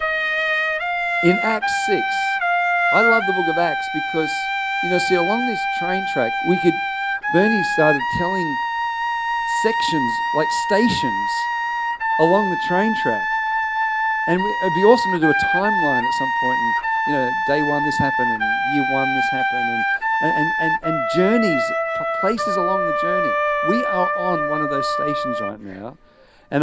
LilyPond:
\new Staff \with { instrumentName = "trumpet" } { \time 4/4 \tempo 4 = 75 dis''4 f''4 g''4 f''4 | g''1~ | g''4 gis''4 ais''2~ | ais''2. a''4~ |
a''2 ais''4 g''8 a''8 | ais''4 a''2 g''4~ | g''4 a''4 e''2 | d''1 | }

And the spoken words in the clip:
in Acts six, I love the book of Acts because you know, see along this train track, we could. Bernie started telling sections like stations along the train track. And we, it'd be awesome to do a timeline at some point and you know, day one this happened and year one this happened and, and, and, and journeys, places along the journey. We are on one of those stations right now and